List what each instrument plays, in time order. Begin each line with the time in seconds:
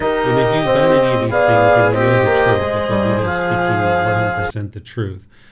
0.00 bassoon D#4, cello G4, horn A#4, clarinet D#5
0.65 bassoon C4, horn C5
1.29 bassoon B3, cello G#4, horn D5, clarinet F5
1.91 bassoon C4, cello G4, horn C5, clarinet D#5
2.25 bassoon A#3
2.56 bassoon G#3, cello G#4
2.89 bassoon G3
3.20 bassoon F3, clarinet F5